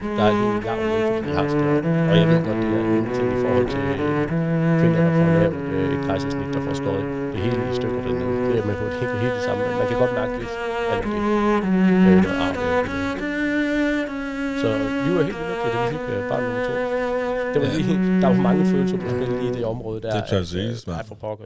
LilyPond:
\new Staff \with { instrumentName = "cello" } { \time 4/4 \tempo 4 = 98 gis4 a4 d4 e4 | a,4 b,4 cis8 d8 e4~ | e4 cis2. | b,2 b2~ |
b4 ais4 gis4 fis4 | cis'8 b8 cis'8 d'4. cis'4~ | cis'4 ais4 b2~ | b4 fis2 b,4 | }